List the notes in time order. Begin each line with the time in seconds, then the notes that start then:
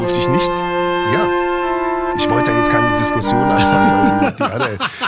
0.00 F3 F4 C5 A5
1.09 F4
1.61 E4
2.17 D4 D5
3.21 G3 D4 A#4 G5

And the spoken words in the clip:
Durfte ich nicht, ja. Ich wollte da jetzt keine Diskussion anfangen, weil die, die hatte,